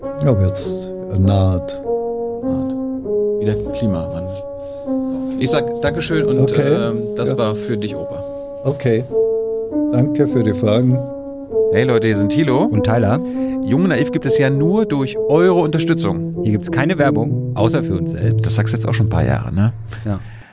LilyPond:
\new Staff \with { instrumentName = "tuba" } { \time 4/4 \tempo 4 = 99 cis'4 fis4 cis'4 ais4 | c'4 gis4 cis'2 | c'4 ais4 gis2~ | gis4 cis'2 a4 |
d'4 b4 cis'4 a4 | d'4 b4 c'4 b8 a8 | gis4 a4 e4 f8 e8 | d8 b,8 e4 a,2 | }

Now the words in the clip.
Aber jetzt er naht. Er naht. Wie der Klimawandel. Ich sag Dankeschön und okay. ähm, das ja. war für dich, Opa. Okay. Danke für die Fragen. Hey Leute, hier sind Thilo und Tyler. Jung Naiv gibt es ja nur durch eure Unterstützung. Hier gibt es keine Werbung, außer für uns selbst. Das sagst du jetzt auch schon ein paar Jahre, ne? Ja.